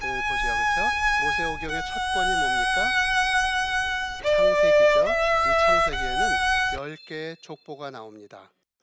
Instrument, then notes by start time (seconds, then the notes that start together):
violin
0.00 G#5
1.67 F#5
4.23 D5
5.06 E5
5.92 F#5